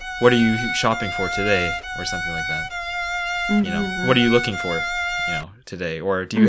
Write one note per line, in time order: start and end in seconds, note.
0.00 0.90 F#5
0.90 1.81 F5
1.82 2.70 F#5
2.70 3.61 F5
3.64 4.51 F#5
4.51 5.42 F5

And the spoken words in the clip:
what are you shopping for today, or something like that. うん You know, うんうん what are you looking for, You know, today, or do you Mm.